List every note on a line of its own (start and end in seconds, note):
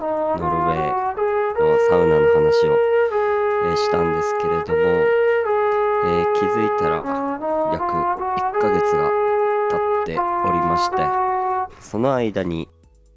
0.00 0.39 D#4
0.40 0.76 F4
0.76 1.15 F#4
1.16 1.55 G#4
1.55 3.10 A#4
3.10 4.66 G#4
4.68 5.45 A#4
5.45 7.01 G#4
7.03 7.40 C#4
7.40 7.78 D#4
7.78 8.17 F4
8.18 8.53 F#4
8.53 10.09 G#4
10.15 10.91 F4
10.91 11.69 F#4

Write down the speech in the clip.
ノルウェーのサウナの話を、えーしたんですけれども、えー気づいたら 約1ヶ月が 経っておりましてその間に